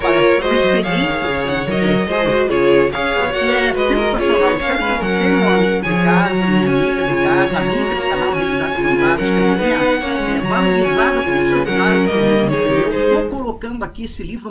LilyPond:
<<
  \new Staff \with { instrumentName = "violin" } { \time 4/4 \tempo 4 = 144 cis''4 dis''4 f''4. fis''8 | dis''2 cis''4 f''4 | fis''4 dis''4 cis''4 f''4 | fis''2 gis''4 ais''4 |
gis''2 ais''2 | gis''2 fis''2~ | fis''4 ais''4 gis''2 | fis''4 dis''4 cis''4 c''4 | }
  \new Staff \with { instrumentName = "violin" } { \time 4/4 ais'4 c''4 cis''2~ | cis''4 c''4 gis'4 cis''4~ | cis''4 b'8 ais'8 gis'4 cis''8 b'8 | ais'2 cis''2~ |
cis''1~ | cis''4. b'8 ais'4 b'4 | cis''2.~ cis''8 b'8 | ais'2 gis'8 g'8 gis'4 | }
  \new Staff \with { instrumentName = "viola" } { \time 4/4 f'4 fis'4 gis'2 | ais'4 gis'8 fis'8 f'4 gis'4 | fis'2 f'8 dis'8 cis'4~ | cis'2 gis'4 fis'4~ |
fis'4 f'4 fis'2~ | fis'4 f'4 cis'4 dis'4 | cis'4 fis'2 f'4 | cis'4 ais4 dis'2 | }
  \new Staff \with { instrumentName = "cello" } { \time 4/4 ais4 gis8 fis8 f8 dis8 cis4 | fis4 gis4 cis4 cis'8 b8 | ais4 gis4 cis'8 b8 ais8 gis8 | fis2 f4 fis4 |
cis'4 cis4 fis8 gis8 ais8 b8 | cis'4 cis4 fis4 b4 | ais8 gis8 fis4 cis'4 cis4 | fis4 g4 dis4 gis4 | }
>>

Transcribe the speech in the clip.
palestra, foi uma experiência que você nos ofereceu aqui porque é sensacional. Espero que você, meu amigo de casa, minha amiga de casa, amigo do canal Realidade Fantástica, tenha é, valorizado a preciosidade do que a gente recebeu. Estou colocando aqui esse livro